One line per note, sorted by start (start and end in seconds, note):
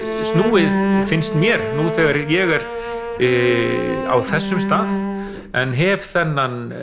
0.00 0.53 A3
0.53 1.06 G3
1.06 2.13 A3
2.14 3.21 A#3
3.22 4.27 C4
4.27 5.34 G3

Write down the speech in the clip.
snúið finnst mér nú þegar ég er e, á þessum stað en hef þennan